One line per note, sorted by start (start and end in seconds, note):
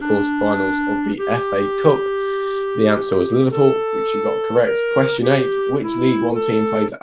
0.00 1.15 D4
1.16 3.47 G4
3.49 4.62 A4
4.62 5.19 A#4
5.20 5.78 G4
5.80 6.31 E4
6.31 6.89 A4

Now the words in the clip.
quarterfinals of the FA Cup? The answer was Liverpool, which you got correct. Question eight, which League One team plays at